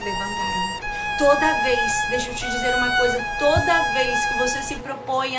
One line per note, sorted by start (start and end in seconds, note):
0.00 0.80 A#5
0.81 2.40 G#5
2.40 3.18 F#5
3.18 4.78 G#5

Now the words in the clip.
levantarão. Toda vez, deixa eu te dizer uma coisa, toda vez que você se propõe